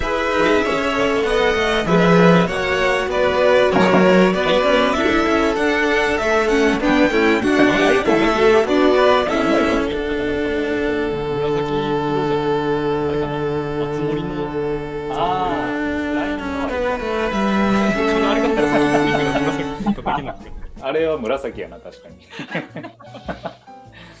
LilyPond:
<<
  \new Staff \with { instrumentName = "violin" } { \time 4/4 \tempo 4 = 97 e''2 fis''4 e''4 | fis''4 d''4 cis''4 d''4 | e''4 fis''4 e''8 fis''8 g''4 | fis''4 e''4 d''4 e''4 |
fis''1~ | fis''1~ | fis''1 | e''2 fis''2 | }
  \new Staff \with { instrumentName = "violin" } { \time 4/4 b'4 cis''4 dis''4 b'4 | cis''4 b'4 ais'4 b'4 | a'2. d'8 e'8 | fis'8 g'8 a'4 d'8 b'8 a'4~ |
a'1~ | a'1~ | a'2. b'4~ | b'4 a'2. | }
  \new Staff \with { instrumentName = "viola" } { \time 4/4 gis'4. a'4~ a'16 b'16 gis'4 | fis'1 | e'4 d'4 a8 cis'8 b8 a8 | d'4 e'8 fis'16 g'16 fis'4 e'4 |
d'1~ | d'1~ | d'1~ | d'4 cis'4 d'4 cis'4 | }
  \new Staff \with { instrumentName = "cello" } { \time 4/4 e'8 dis'8 cis'4 b8 a8 f4 | ais4 b4 fis4 b8 cis'8 | d'8 cis'8 d'4 a4 b8 cis'8 | d'4 a4 b4 cis'4 |
d'2 d2~ | d1~ | d4 d'4. cis'8 b8 a8 | g4 a4 d2 | }
>>